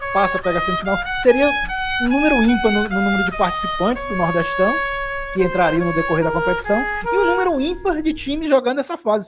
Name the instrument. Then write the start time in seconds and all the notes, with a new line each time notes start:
oboe
0.00 C#5
0.43 D#5
0.84 F5
1.04 F#5
1.28 G#5
1.68 F#5
2.10 G#5
2.47 F#5
2.90 F5
3.31 D#5
3.95 C#5
5.39 C5
5.79 C#5
6.20 A#4
6.64 G#4
7.04 A#4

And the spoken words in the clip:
passa, pega a semifinal. Seria um número ímpar no, no, número de participantes do Nordestão, que entrariam no decorrer da competição, e um número ímpar de times jogando essa fase.